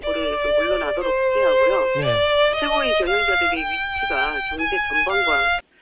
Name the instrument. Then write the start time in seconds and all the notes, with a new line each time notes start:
violin
0.03 D5
1.01 C5
2.02 D5
2.53 D#5
3.06 F5
3.55 G5
4.58 G#5
5.09 F5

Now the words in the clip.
고려해서 물러나도록 해야 하고요. 예. 최고의 경영자들의 위치가 경제 전반과